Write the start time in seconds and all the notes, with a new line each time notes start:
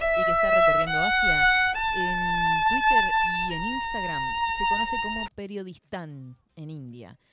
0.00 E5
0.86 F#5
1.74 A5
3.50 A#5